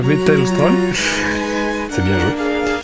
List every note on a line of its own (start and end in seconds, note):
0.00 0.94 F#3
0.00 0.47 F#4
0.00 0.95 C#5
0.00 0.96 A#5
0.48 0.95 F4
0.95 1.90 G#3
0.95 1.89 D#4
0.95 1.89 B4
0.95 1.88 G#5
1.88 2.81 A#3
1.88 2.81 D4
1.88 2.36 A#4
1.88 2.35 F#5
2.37 2.81 G#4
2.37 2.81 F5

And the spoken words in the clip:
Vettel-Stroll. C'est bien joué.